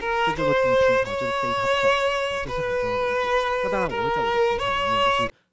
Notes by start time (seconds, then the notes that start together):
0.00 A#4
0.37 C5
1.05 C#5
2.47 B4
3.89 A#4
4.58 C#5